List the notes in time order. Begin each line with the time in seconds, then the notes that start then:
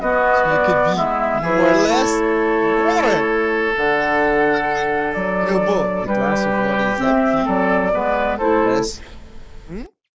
0.00 B3 F#4 D#5
0.49 D5
0.94 G#3 E4 E5
1.41 E3 E4 G#4
1.87 A3 A4 C#5
3.72 D3 D4 F#5
5.13 F#3 D5
6.04 G3 G4 B4
6.97 C4 E5
7.44 F#3 A4 D5
7.92 G#3 B3 B4
8.37 A3 E4 A4 C5